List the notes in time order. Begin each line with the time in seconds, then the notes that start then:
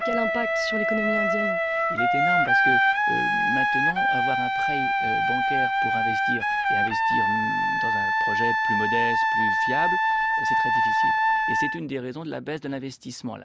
0.00 E5
1.97 F5
2.47 G5
2.94 G#5
3.95 G5
6.40 G#5
6.64 G5
6.90 A5